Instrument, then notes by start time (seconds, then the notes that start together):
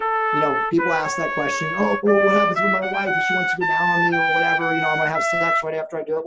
trumpet
0.00 A4
0.78 B4
1.02 C#5
2.06 D5
2.55 E5
2.82 F#5
2.93 G5
3.06 F#5
3.60 A5
4.11 G5
4.60 F#5
5.13 E5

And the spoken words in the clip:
You know, people ask that question. Oh, well, what happens with my wife if she wants to go down on me or whatever? You know, I'm gonna have sex right after I do it.